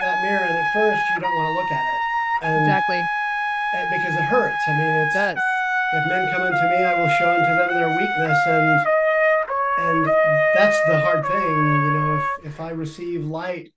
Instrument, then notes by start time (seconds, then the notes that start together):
trumpet
0.00 G#5
1.22 A#5
2.42 G#5
5.35 F#5
6.51 F5
7.68 F#5
8.28 F5
8.84 D#5
9.48 C#5
10.05 D#5
11.22 C#5